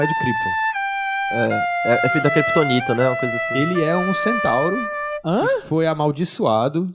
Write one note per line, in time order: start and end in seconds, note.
0.00 0.73 A5
0.73 1.48 G5
1.50 2.24 F5
2.24 2.61 E5
2.61 2.79 F5
2.79 2.98 G5
2.99 3.74 E5
3.74 5.24 D5